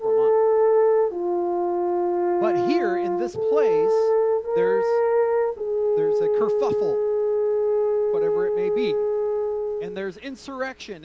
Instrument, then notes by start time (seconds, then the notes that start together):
horn
0.00 A4
1.11 F4
3.34 A4
4.44 A#4
5.57 G#4